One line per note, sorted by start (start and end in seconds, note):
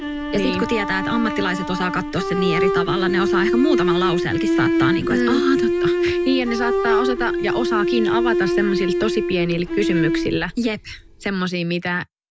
0.00 2.14 D4
2.16 2.85 G4
2.85 4.28 F4
4.30 5.01 E4
5.02 6.44 F4
6.45 7.16 G4
7.16 9.66 F4
9.69 10.40 E4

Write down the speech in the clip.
Ja niin. sitten kun tietää, että ammattilaiset osaa katsoa sen niin eri tavalla, ne osaa ehkä muutaman lauseelkin saattaa, niin kuin, että mm. aah, totta. Niin, ja ne saattaa osata ja osaakin avata semmoisilla tosi pienillä kysymyksillä. Jep. Semmoisia, mitä